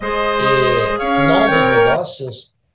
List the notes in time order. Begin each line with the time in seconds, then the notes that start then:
0.00 G#3 G#4 C5 D#5
0.97 C#4 C#5 F5
1.46 C4 A#4 G5
1.74 A#3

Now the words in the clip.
E novos negócios,